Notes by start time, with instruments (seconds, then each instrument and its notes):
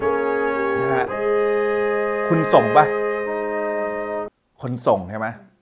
0.00 tuba A#3, trombone C#4, horn G#4, trumpet C#5
0.54 horn G4
1.06 tuba G#3, trombone G#4, horn C5, trumpet D#5
3.25 trombone D#4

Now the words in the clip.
นะฮะคุณส่งปะคนคนส่งใช่ไหม